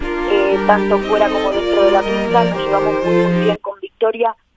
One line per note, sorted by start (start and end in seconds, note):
0.00 0.49 A#3
0.00 1.00 D4
0.00 0.50 F4
0.00 1.01 A#4
0.50 1.01 G3
0.50 1.27 G4
1.00 1.52 C4
1.00 1.51 D#4
1.00 1.52 D#5
1.28 1.52 A4
1.52 1.79 A#3
1.52 2.04 F4
1.52 3.04 A#4
1.52 2.01 D5
1.79 2.04 G#3
2.01 2.28 G3
2.01 2.53 A#3
2.01 2.27 D#5
2.28 2.53 F3
2.28 2.54 D5
2.53 3.03 D#3
2.53 3.02 G4
2.53 3.56 C5
3.02 3.54 F3
3.02 3.28 F4
3.02 3.30 A4
3.30 3.55 D#4
3.30 3.56 G4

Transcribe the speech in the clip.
eh, tanto fuera como dentro de la pista, nos llevamos muy muy bien con Victoria,